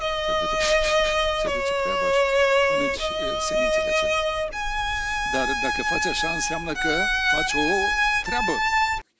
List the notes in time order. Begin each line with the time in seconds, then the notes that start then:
0.00 D#5
1.46 C#5
2.99 D#5
4.52 G#5
6.74 F#5
7.49 G#5
8.24 A5